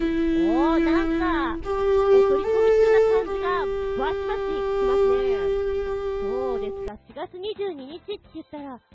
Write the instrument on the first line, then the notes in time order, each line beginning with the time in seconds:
viola
0.00 E4
1.64 G4
2.43 A4
3.25 G4